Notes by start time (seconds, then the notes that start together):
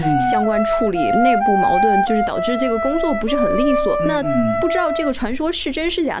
0.00 F#5
0.42 E5
0.93 F5
1.40 G5
2.06 F5
2.31 E5
3.26 D5
4.21 E5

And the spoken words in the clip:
相关处理，内部矛盾就是导致这个工作不是很利索。那不知道这个传说是真是假？